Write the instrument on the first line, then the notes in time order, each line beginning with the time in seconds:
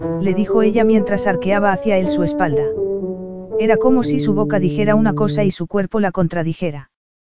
tuba
0.00 E3
0.26 F#3
0.47 G3
0.76 A3
0.97 B3
1.50 C#4
2.03 D4
2.50 A3
2.75 G3
3.00 F#3
3.50 A3
4.01 D3